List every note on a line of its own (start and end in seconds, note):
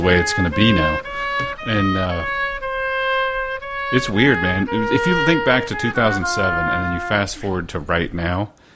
0.00 0.51 G#4
0.51 1.03 C5
1.03 1.55 C#5
1.57 2.09 D#5
2.09 2.61 C#5
2.61 3.60 C5
3.60 4.12 C#5
4.14 4.65 G#4
4.67 5.70 A#4
5.71 5.94 G#4
5.94 6.20 F#4
6.20 7.24 F4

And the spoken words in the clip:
way it's going to be now, and uh, it's weird, man. If you think back to 2007 and then you fast forward to right now,